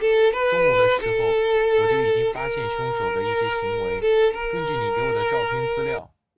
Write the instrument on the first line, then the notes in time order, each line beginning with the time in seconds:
violin
0.00 A4
0.32 B4
1.00 A4
2.35 A#4
4.01 A4
4.33 A#4